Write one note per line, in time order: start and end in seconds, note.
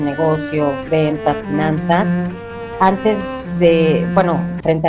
0.00 0.57 D4
0.57 0.86 C4
0.87 1.15 A#3
1.15 1.44 A3
1.44 1.72 G3
1.74 2.30 F3
2.30 2.87 A#3
2.87 3.44 C4
3.44 4.58 F3